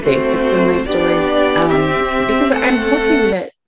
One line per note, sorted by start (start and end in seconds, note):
0.00 0.83 A3
0.00 0.87 C4
0.00 0.86 F#4
0.00 0.85 C5
0.85 1.70 B3
0.85 1.68 D4
0.85 2.52 G4
0.85 1.68 D5
1.68 3.33 C4
1.68 2.51 C4
1.68 2.52 E5
2.51 3.33 A3
2.51 3.33 A4
2.51 3.33 F#5